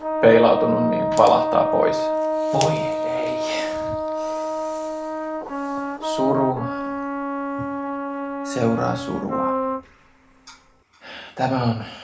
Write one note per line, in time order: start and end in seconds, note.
0.00 5.45 D#4
5.48 6.00 C#4
6.00 6.54 D#4
6.57 9.27 C#4
9.27 9.82 C4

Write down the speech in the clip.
peilautunut, niin valahtaa pois. Voi ei. Suru seuraa surua. Tämä on